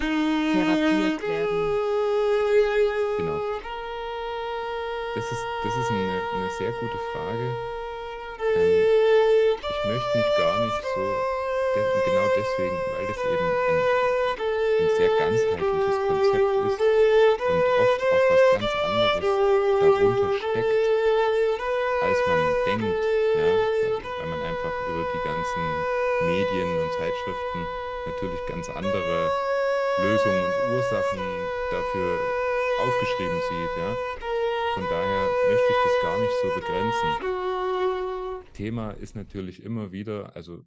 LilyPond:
\new Staff \with { instrumentName = "violin" } { \time 4/4 \tempo 4 = 50 dis'4 gis'2 ais'4~ | ais'2. a'4 | d''4 c''2 b'4 | a'4 g'4 a'8 b'8 c''8 d''8 |
g'4 a'4 b'4 a'4 | b'1 | cis''2 b'2~ | b'8 ais'8 b'4. ais'8 fis'4 | }